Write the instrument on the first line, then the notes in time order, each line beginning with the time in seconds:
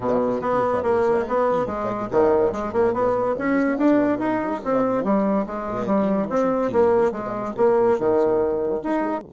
bassoon
0.00 B2
0.41 B3
0.82 A#3
1.28 B3
1.66 G#3
2.11 D#3
2.52 G#3
2.73 A#3
2.93 B3
3.38 C#4
3.78 D4
4.18 D#4
4.64 C4
5.04 G3
5.46 G#3
5.85 G3
6.29 C4
6.72 A#3
7.11 G#3
7.57 A#3
7.98 D#3
8.82 D#4